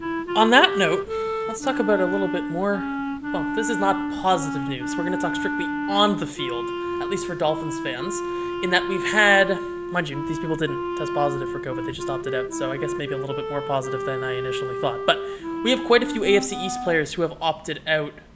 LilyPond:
\new Staff \with { instrumentName = "clarinet" } { \time 4/4 \tempo 4 = 113 e'8 f'8 g'4 a'4 d'4~ | d'4 cis'4 d'2 | cis'4 d'2. | f'2 e'4 f'4~ |
f'2. e'4 | f'2 e'8 f'8 g'8 e'8 | f'8 g'8 a'4 g'2~ | g'4 e'4 d'8 c'8 b4 | }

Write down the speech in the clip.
on that note, let's talk about a little bit more. Well, this is not positive news. We're going to talk strictly on the field, at least for Dolphins fans, in that we've had, mind you, these people didn't test positive for COVID, they just opted out. So, I guess maybe a little bit more positive than I initially thought. But we have quite a few AFC East players who have opted out